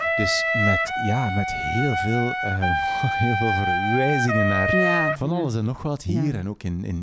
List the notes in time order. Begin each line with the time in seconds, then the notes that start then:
0.00 E5
0.86 F#5
2.61 G5
4.28 D#5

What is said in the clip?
Dus met, ja, met heel, veel, uh, heel veel verwijzingen naar ja, van alles en nog wat hier en ook in, in